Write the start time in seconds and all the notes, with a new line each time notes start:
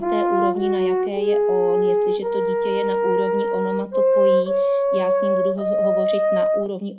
0.00 F4
0.55 F#4
1.12 G#4
2.22 A#4
3.91 C5
4.45 C#5
5.57 D#5